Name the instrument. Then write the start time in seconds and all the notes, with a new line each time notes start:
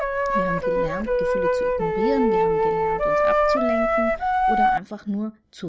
flute
0.00 C#5
0.61 B4
0.87 C#5
1.05 B4
1.78 A4
2.98 D5
3.56 E5
4.19 F#5